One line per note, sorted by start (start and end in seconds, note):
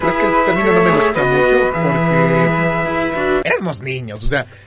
0.00 0.57 E4
0.00 0.58 G#4
0.00 0.55 B4
0.00 1.15 E5
0.55 1.14 A3
0.55 0.86 A4
0.55 1.12 C#5
0.86 1.14 G#4
1.13 1.71 B3
1.13 1.72 F#4
1.13 3.41 B4
1.13 1.72 D#5
1.72 2.85 E3
1.72 3.14 G#4
1.72 3.43 E5
2.85 3.13 E4
3.15 3.43 D4
3.15 3.43 F#4